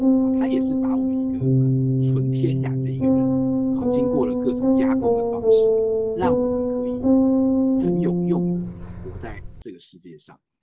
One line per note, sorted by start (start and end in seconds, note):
0.00 1.40 C4
1.40 3.00 C3
3.00 3.80 C4
3.81 4.61 B3
4.61 5.01 C4
5.01 5.41 A#3
5.41 6.21 A3
6.21 7.01 B3
7.03 7.81 C4
7.81 8.61 F3